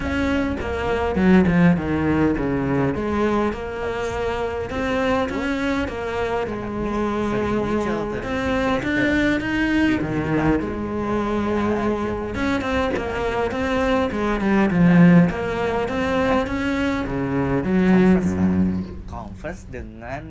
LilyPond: \new Staff \with { instrumentName = "cello" } { \time 4/4 \tempo 4 = 102 cis'4 ais4 fis8 f8 dis4 | cis4 gis4 ais2 | c'4 cis'4 ais4 gis4~ | gis2 c'4 d'4 |
dis'4 dis4 gis2~ | gis4 cis'8 c'8 ais4 c'4 | gis8 g8 f4 ais4 c'4 | cis'4 cis4 fis4 fis,4 | }